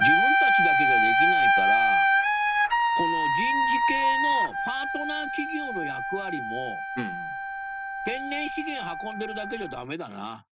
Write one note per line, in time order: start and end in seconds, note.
0.00 2.22 G5
2.22 2.67 G#5
2.70 4.47 A#5
4.47 9.85 G5